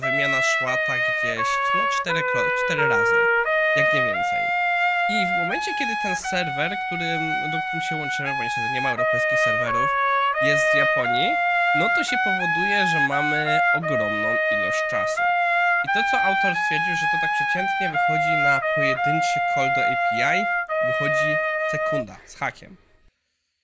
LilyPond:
\new Staff \with { instrumentName = "trumpet" } { \time 4/4 \tempo 4 = 87 e''4 dis''4 cis''4 b'4 | ais'4 dis''4 f''2 | gis''4 fis''2. | gis''4 dis''4 cis''4 dis''4 |
f''4. fis''8 gis''4 fis''8 f''8 | dis''2 f''4 g''4 | gis''4. g''8 f''4 dis''8 f''8~ | f''2 dis''2 | }